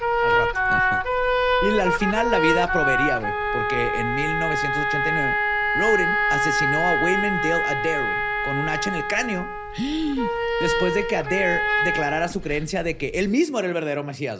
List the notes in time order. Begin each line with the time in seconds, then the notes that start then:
0.00 A#4
0.53 F#4
1.04 B4
1.84 A#4
1.99 G#4
2.15 A#4
2.66 F#4
3.21 G#4
10.16 A#4
11.25 G#4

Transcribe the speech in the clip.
Al rato. Ajá. Y al final la vida proveería, güey. Porque en 1989, Roden asesinó a Wayman Dale Adair, güey, con un hacha en el cráneo. después de que Adair declarara su creencia de que él mismo era el verdadero Mesías,